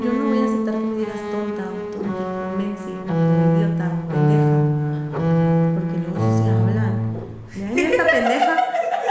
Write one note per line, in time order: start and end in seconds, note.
0.00 1.02 A3
1.02 2.05 G#3
2.05 3.09 F#3
3.09 4.11 E3
4.11 5.14 D3
5.17 6.17 E3
6.17 7.20 A2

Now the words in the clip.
yo no voy a aceptar que me digas tonta o tonti o mensi o idiota o pendeja. Porque luego sí se hablan. Mira esta pendeja.